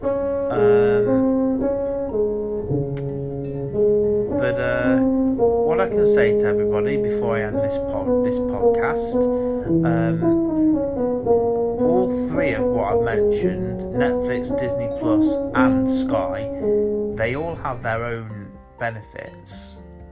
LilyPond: \new Staff \with { instrumentName = "tuba" } { \time 4/4 \tempo 4 = 112 cis'4 gis4 c'4 cis'4 | gis4 cis2 gis4 | cis'4 c'4 ais4 gis4~ | gis2 cis'4 b4 |
ais4 b4 e4 e'8 dis'8 | cis'8 b8 ais4 b4 cis'8 b8 | ais8 gis8 fis4 b4 cis'4 | dis'8 cis'8 c'4 cis'4 gis4 | }